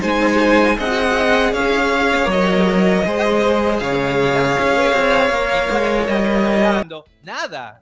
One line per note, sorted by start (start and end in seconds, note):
0.00 0.77 G#3
0.00 0.76 D#4
0.00 0.76 C5
0.00 0.78 G#5
0.77 1.52 C4
0.77 2.29 G#4
0.77 1.52 D#5
0.77 1.53 F#5
1.52 2.26 C#4
1.52 3.04 C#5
1.52 2.29 F5
2.26 3.02 F#3
2.26 3.05 A#4
2.26 3.79 D#5
3.05 3.80 G#3
3.05 5.32 G#4
3.05 3.82 C5
3.79 4.56 C#3
3.79 6.83 C#5
3.79 6.07 F5
4.58 4.92 C#4
4.92 5.29 C4
5.29 5.67 A#3
5.29 6.83 A#4
5.70 6.08 G#3
6.08 6.83 G3
6.08 6.83 D#5